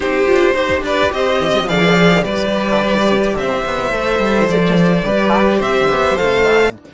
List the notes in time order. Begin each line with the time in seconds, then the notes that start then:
0.00 C4 D#4 G4 C5
0.26 D4 F4
0.54 D#4 G4 C5
0.81 D4 B4 D5
1.12 C4 C5 D#5
1.41 D#5
1.67 F3 G#4 D5 F5
2.22 G3 G4 B4 D5
3.36 C4 C5 E5
3.65 B3
3.92 A3 A4
4.19 G3
4.47 F3 D5
5.03 G3 G4 B4
5.57 C4 C5 E5
5.88 B3
6.16 A3 A4 F5